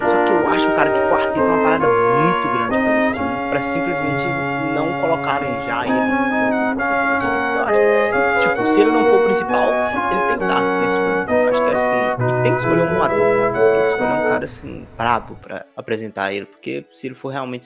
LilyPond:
<<
  \new Staff \with { instrumentName = "trumpet" } { \time 4/4 \tempo 4 = 133 ais'2. c''4 | cis''2 dis''4 f''4~ | f''1~ | f''4 gis''4. fis''8 f''4 |
fis''4 dis''4 f''4 fis''4~ | fis''4 gis''2 fis''4~ | fis''4 dis''8 cis''8 dis''4 b'4~ | b'4 e''4 fis''2 | }
  \new Staff \with { instrumentName = "horn" } { \time 4/4 f'4 g'2 a'4 | ais'2 gis'2~ | gis'1~ | gis'1 |
ais'4 c''4 cis''8 b'8 ais'4~ | ais'4 dis''4 cis''8 gis'8 ais'4~ | ais'4 b'2 fis'4 | gis'8 a'8 b'4 cis''4 b'8 a'8 | }
  \new Staff \with { instrumentName = "trombone" } { \time 4/4 d'4 dis'2. | f'2 dis'4 cis'4~ | cis'1~ | cis'4 dis'8 cis'8 dis'4 cis'4~ |
cis'4 gis'2 fis'4~ | fis'2 f'4 cis'4~ | cis'4 dis'8 e'8 fis'4 dis'4 | e'2. dis'4 | }
  \new Staff \with { instrumentName = "tuba" } { \time 4/4 ais4 dis'4 cis'4 c'4 | ais2 c'4 cis'4~ | cis'4 cis2. | cis'4 c'2 cis'4 |
ais4 gis4 cis'4 dis'4 | ais4 b4 cis'4 fis4~ | fis4 b2 b,4 | e8 fis8 gis4 a4 b4 | }
>>